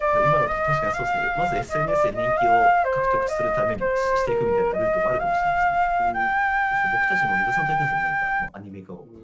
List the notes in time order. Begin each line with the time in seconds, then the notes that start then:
0.00 D5
0.47 D#5
0.93 F5
1.69 D#5
1.87 D5
2.14 D#5
2.37 F5
2.84 C5
3.28 D#5
3.79 C5
4.26 A#4
4.73 D#5
5.19 F5
6.13 G5